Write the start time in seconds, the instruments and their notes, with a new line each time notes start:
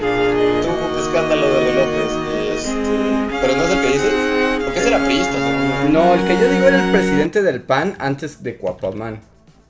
0.00 cello A#2, viola D4, violin G#4 F5
0.34 violin D#5
0.66 cello D#3, viola A#3, violin F#4
2.64 cello G#3, viola C4, violin G#4
3.29 viola C#4, cello C#4, violin F5
3.95 cello C4, viola D#4, violin F#5
4.59 cello C#4, viola C#4, violin F5
5.29 cello C#3
5.93 cello F#3, violin A#4 F#5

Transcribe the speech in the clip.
tuvo un escándalo de relojes y este, pero no es el que dices, porque ese era priista según yo. No, el que yo digo era el presidente del PAN antes de Cuapamán.